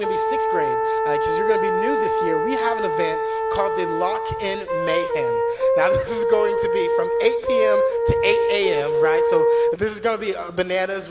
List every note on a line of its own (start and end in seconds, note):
0.02 4.67 A4
4.67 5.10 C5
5.10 5.56 A#4
5.59 6.05 C5
6.06 7.44 A#4
7.44 7.90 C5
7.90 8.60 A#4
8.62 8.84 A4
8.84 9.75 A#4